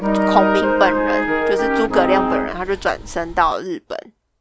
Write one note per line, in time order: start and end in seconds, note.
0.00 0.62 G3
0.00 1.55 D#4
0.00 0.94 A#4
0.00 0.62 D#5
0.62 1.26 G#3
0.62 1.24 C5
0.95 1.57 G#4
1.26 1.87 D#3
1.26 1.88 A#4
1.57 1.87 C#4
1.57 1.87 G4
1.87 2.49 G#2
1.87 2.49 C4
1.87 2.52 D#4
1.87 2.51 G#4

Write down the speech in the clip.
孔明本人，就是诸葛亮本人，他就转身到日本，